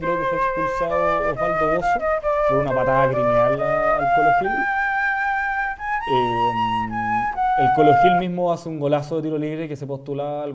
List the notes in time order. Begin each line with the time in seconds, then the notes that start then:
0.01 C5
0.89 D5
1.35 D#5
1.80 F5
1.99 D#5
2.22 D5
2.69 C5
3.12 D5
3.57 D#5
3.99 F5
4.43 G5
5.78 G#5
6.00 A#5
6.89 G#5
7.34 F#5
7.76 F5